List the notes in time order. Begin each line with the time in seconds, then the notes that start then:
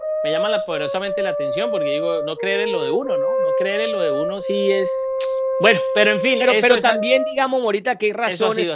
0.00 D#5
0.67 C#5
1.04 D5
2.36 A#4
3.02 C5
3.69 D5
4.36 C5
6.66 A#4
6.85 D#5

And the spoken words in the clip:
me llama la, poderosamente la atención, porque digo, no creer en lo de uno, ¿no? No creer en lo de uno sí es... Bueno, pero en fin, Pero, eso pero es- también, digamos, Morita, que hay razones por